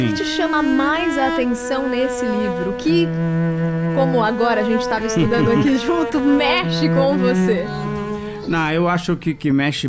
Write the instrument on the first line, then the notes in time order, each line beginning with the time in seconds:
cello
0.00 D#4
0.96 E4
1.42 B3
2.88 E3
4.25 B3
4.99 A3
5.20 G#3
5.68 A#3
6.14 B3
6.62 E3
7.08 F#3
7.56 G#3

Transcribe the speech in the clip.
sim. que te chama mais a atenção nesse livro? O que, como agora a gente estava estudando aqui junto, mexe com você? Não, eu acho que o que mexe